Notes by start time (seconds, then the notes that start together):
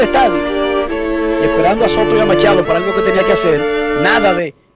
0.00 A#3 D4 F4 D5
0.47 G4
0.87 A3 E4 A4 C#5
1.77 D3 F4 D5
2.64 A3 A4 C#5 E5
3.54 D4 D5 F5